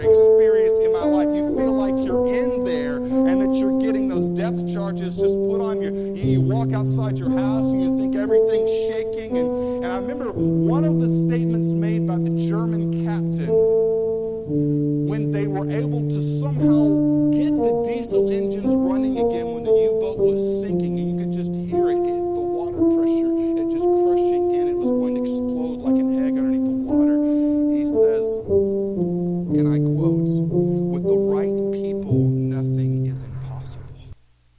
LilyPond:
\new Staff \with { instrumentName = "tuba" } { \time 4/4 \tempo 4 = 58 a4 d'8 c'8 b4 c'4 | f4 g4 c4 c'4 | a4 b4 e2~ | e4 a4 d2 |
d'4 ais8 g8 c'8 ais8 a8 g8 | f4 f'4 e'4 f'4 | b4 c'4 d'4 a8 g8 | f8 d8 e8 f8 g4 c4 | }